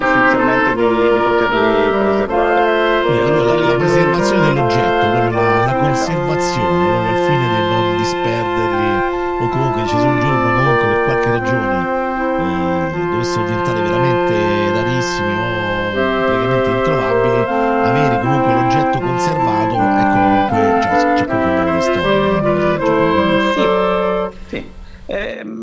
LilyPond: <<
  \new Staff \with { instrumentName = "flute" } { \time 4/4 \tempo 4 = 79 c''4 d''4 e''4 f''8 e''8 | d''4 c''4 f''4 g''4 | a''2.~ a''8 g''8 | a''2 g''2~ |
g''4 a''2.~ | a''4 e''2 f''4 | g''4 a''4 g''4 f''4 | e''4 d''4 c''4 d''4 | }
  \new Staff \with { instrumentName = "oboe" } { \time 4/4 g'8 a'8 ais'2 c''4~ | c''8 ais'8 a'8 ais'8 c''4 d''8 c''8~ | c''1~ | c''4 d''2 c''4~ |
c''1~ | c''1~ | c''2~ c''8 b'8 a'4 | g'8 c''4 b'8 c''2 | }
  \new Staff \with { instrumentName = "clarinet" } { \time 4/4 dis'4 f'4 g'4 f'4~ | f'2.~ f'8 e'8 | f'1~ | f'1 |
e'4 f'2.~ | f'4 g'2 c'4 | e'4 f'8 e'8 d'4 c'8 d'8 | e'8. f'16 g'8 f'8 e'4 a'4 | }
  \new Staff \with { instrumentName = "bassoon" } { \time 4/4 c'4 ais4 a8 g8 a4 | ais4 f8 g8 a4 ais8 c'8 | f2. f'4~ | f'8 e'8 d'8 c'8 ais4 c'4~ |
c'4 f2.~ | f4 c'4. ais8 a4 | c'4 f4 g4 a8 b8 | c'4 g4 a8 g8 fis4 | }
>>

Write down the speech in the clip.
essenzialmente di, di poterli preservare. Quindi allora, la, la, preservazione quindi... dell'oggetto, proprio la, la conservazione, esatto. proprio al fine di non disperderli o comunque dice se un giorno comunque per qualche ragione eh, dovessero diventare veramente rarissimi o praticamente introvabili, avere comunque l'oggetto conservato è comunque, cioè, c'è comunque un valore storico, no? una cosa del genere. Quindi... Sì, sì. Eh,